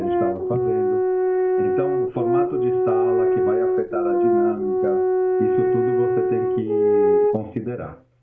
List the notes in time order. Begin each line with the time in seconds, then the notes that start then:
0.00 F4
0.38 F#4
2.14 F4
2.47 F#4
3.90 F4
4.56 F#4
6.65 G#4